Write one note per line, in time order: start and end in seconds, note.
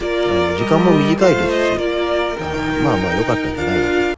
0.00 0.59 A#3
0.00 0.57 F4
0.00 1.18 A#4
0.00 0.57 D5
0.57 1.18 G3
0.57 1.16 G4
0.57 1.17 D#5
1.18 1.76 A3
1.18 2.36 F4
1.18 1.77 C5
1.18 1.49 F5
1.49 1.78 D#5
1.76 2.36 A#3
1.76 4.14 A#4
1.76 2.37 D5
2.38 2.97 D#3
2.38 3.57 D#4
2.38 3.56 G5
2.97 3.55 D#4
3.55 4.14 D4
3.55 4.14 F4
3.55 4.14 F5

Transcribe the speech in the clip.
あの、時間も短いですし、あまあまあ良かったんじゃないかと